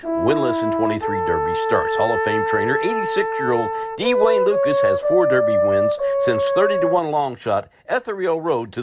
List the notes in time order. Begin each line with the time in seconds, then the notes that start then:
0.03 E4
1.00 A4
4.00 B4
4.50 C#5
5.01 D5
5.98 C#5